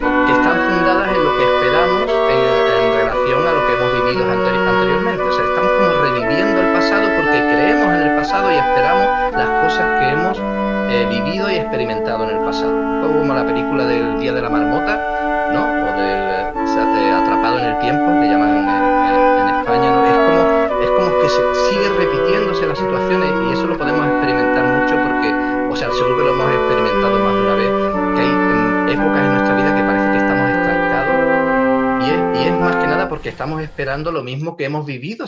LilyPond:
<<
  \new Staff \with { instrumentName = "flute" } { \time 4/4 \tempo 4 = 58 b'8 cis''8 d''4 e''4 d''4 | cis''4 d''4 e''4 fis''4 | g''4 fis''4 e''2~ | e''2 fis''2 |
a''4 fis''4 g''4 fis''8 e''8 | d''4 cis''2 b'4~ | b'4 d''2. | b'2 c''4 a'4 | }
  \new Staff \with { instrumentName = "oboe" } { \time 4/4 fis'4 b'4 cis''4 b'4 | ais'4 b'4 a'2 | b'4 fis'4 b'4 a'4~ | a'1~ |
a'2 b'4 cis''4 | b'2 ais'4 fis'4~ | fis'4 b'2 a'4 | g'2.~ g'8 f'8 | }
  \new Staff \with { instrumentName = "clarinet" } { \time 4/4 d'8 e'8 fis'4 g'4 fis'4~ | fis'2 e'4 d'4~ | d'1 | cis'2 d'2 |
e'4 d'2 cis'4 | fis'4 g'4 fis'8 e'8 d'4~ | d'4 fis'4 g'4 d'4~ | d'2 c'2 | }
  \new Staff \with { instrumentName = "bassoon" } { \time 4/4 b,4 b4 ais4 b4 | fis4 b4 cis'4 d'4 | b4 a4 g4 a4~ | a2 d'2 |
cis'4 d'4 b4 ais4 | b4 e4 fis4 b,4~ | b,4 b8 a8 g4 fis4 | g4. f8 e8 c8 f4 | }
>>